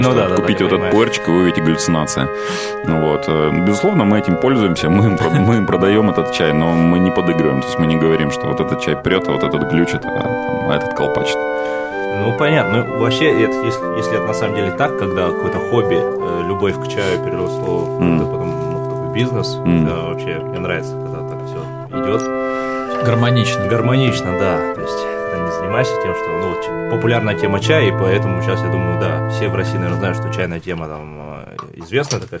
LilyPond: <<
  \new Staff \with { instrumentName = "trumpet" } { \time 4/4 \tempo 4 = 63 dis''2. f''4~ | f''4 fis''4 dis''2~ | dis''4. e''8 fis''8 g''4 fis''8~ | fis''8 g''8 f''8 e''4 d''8 e''16 f''16 d''8~ |
d''4 c''2.~ | c''2. e''4 | d''4 e''4 d''4 c''4 | b'4 a'2. | }
  \new Staff \with { instrumentName = "horn" } { \time 4/4 c''2. cis''4~ | cis''2 b'2~ | b'4. a'4 b'4 c''8~ | c''8 b'4 g'4 a'4 g'8~ |
g'1~ | g'2. c''4 | d''4. c''8 b'4. a'8~ | a'8 gis'8 e'2. | }
  \new Staff \with { instrumentName = "trombone" } { \time 4/4 gis'1~ | gis'4 fis'2.~ | fis'4. e'4 d'4.~ | d'4. c'2~ c'8 |
a8 b8 f'8 e'2~ e'8~ | e'2. g'4~ | g'4. a'8 e'2~ | e'8. d'16 c'2. | }
  \new Staff \with { instrumentName = "tuba" } { \time 4/4 gis2. cis'4~ | cis'8 b8 ais4 b2~ | b4. c'4 b4 a8~ | a8 g4 c'4 f4 g8~ |
g4. c2~ c8~ | c2. c'4 | b4 c'4 gis4 a4 | e4 a,2. | }
>>